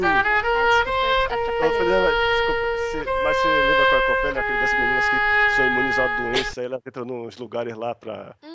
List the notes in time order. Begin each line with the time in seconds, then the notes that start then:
0.02 G4
0.23 G#4
0.43 A#4
0.85 C5
1.30 A#4
3.06 C5
4.34 G#4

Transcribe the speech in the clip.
lembro... Ah, desculpa, eu Eu atrapalhei. falei, mas, desculpa, você- mas você lembra qual é a Copélia? Aquele das meninas que são imunes uma doença, ela entra nos lugares lá pra Uhum.